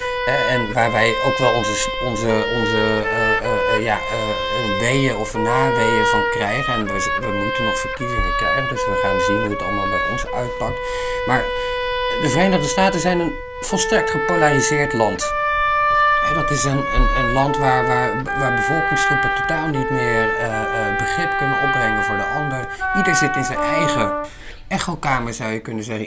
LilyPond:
\new Staff \with { instrumentName = "oboe" } { \time 4/4 \tempo 4 = 79 b'4 c''2 ais'4 | a'8 b'8 c''2 ais'4~ | ais'8 dis''8 cis''8 c''4 cis''4 b'8~ | b'8 cis''4 b'2~ b'8~ |
b'2 a'2 | d''2 cis''4 a'4 | g'2 a'4 g'4~ | g'2 fis'4 d'4 | }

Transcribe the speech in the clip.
en waar wij ook wel onze, onze, onze uh, uh, ja, weeën of naweeën van krijgen. En we, we moeten nog verkiezingen krijgen, dus we gaan zien hoe het allemaal bij ons uitpakt. Maar de Verenigde Staten zijn een volstrekt gepolariseerd land. Dat is een, een, een land waar, waar, waar bevolkingsgroepen totaal niet meer uh, begrip kunnen opbrengen voor de ander. Ieder zit in zijn eigen echokamer, zou je kunnen zeggen.